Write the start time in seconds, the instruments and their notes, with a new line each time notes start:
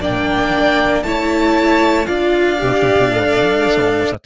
0.00 cello A#3, viola D4, violin D5 G5
1.02 cello A3, viola E4, violin C#5 A5
2.06 cello D4, viola F4, violin D5 F5
2.59 viola G4
3.10 viola A4